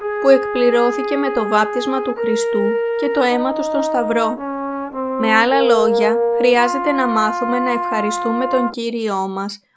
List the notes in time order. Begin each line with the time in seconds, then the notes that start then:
0.00 G#4
2.16 A#4
3.28 D#4
4.36 C#4
4.91 C4
5.45 A#3
6.55 F4